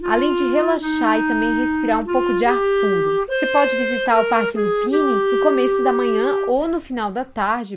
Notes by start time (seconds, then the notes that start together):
0.00 F4
0.80 D#4
2.05 F4
2.44 G4
3.27 C5
4.11 A#4
4.53 G#4
4.90 G4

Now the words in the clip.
Além de relaxar e também respirar um pouco de ar puro. Você pode visitar o Parque Lupini no começo da manhã ou no final da tarde,